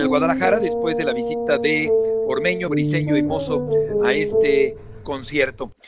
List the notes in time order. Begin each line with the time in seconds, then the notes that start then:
0.00 C4
0.42 A#3
1.84 A3
2.66 D3
3.06 D4
3.28 C#4
3.47 B3
3.67 A3
3.88 G#3
4.31 A3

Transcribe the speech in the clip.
el Guadalajara después de la visita de Ormeño, Briseño y Mozo a este concierto.